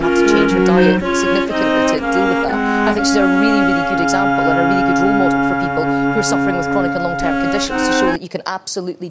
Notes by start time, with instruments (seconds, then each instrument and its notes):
0.00 cello A#3, clarinet C#4 A#4, viola F4
0.24 cello G#3
0.50 cello F#3, viola F#4
0.73 clarinet D#4 C5
1.00 cello C#4, clarinet F4 C#5, viola G#4
1.48 cello C4, clarinet D#4 D#5
1.98 cello A#3, clarinet C#4 F5
2.47 cello G#3, clarinet C4 F#5
2.96 cello C#4, clarinet C#4 F5
3.98 cello C#3
7.22 cello C#4
7.68 cello C4, clarinet D#4 F#5
8.05 clarinet G#5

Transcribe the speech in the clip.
had to change her diet significantly to deal with that. I think she's a really, really good example and a really good role model for people who are suffering with chronic and long-term conditions to show that you can absolutely